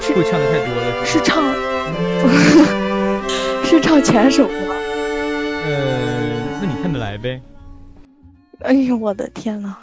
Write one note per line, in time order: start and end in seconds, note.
0.00 0.64 A3
0.00 0.65 A4
0.00 0.64 C5
0.00 1.29 F5
0.64 1.29 B3
0.64 1.93 G4
0.64 1.60 D5
1.29 1.92 C4
1.29 1.92 E5
1.61 2.57 C5
1.92 2.56 F3
1.92 2.55 A4
1.92 3.20 D5
2.55 3.19 G3
2.55 3.83 G4
2.55 3.22 B4
3.19 3.82 C4
3.19 3.84 C5
3.19 4.48 E5
3.83 4.49 C#4
3.83 4.47 E4
3.83 7.03 A4
4.48 5.77 D4
4.48 6.39 D4
4.48 7.04 F#5
5.77 7.05 D3
6.39 7.02 C#4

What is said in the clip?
会唱的太多了，是是唱嗯。是唱前手吗？呃，那你看得来呗。哎呦，我的天呐！